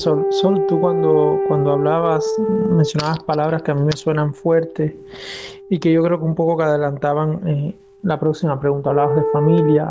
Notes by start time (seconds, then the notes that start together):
0.00 G4
1.99 A4
2.94 G4
8.84 A4